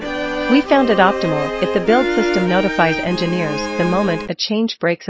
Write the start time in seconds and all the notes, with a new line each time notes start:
0.00 B3 D4 D5 G5
0.64 C4 G4 C5 D#5
1.26 G#4
1.81 D4 F4 A#4 F5
2.44 D#4 G5
3.06 G#3 C5 G#5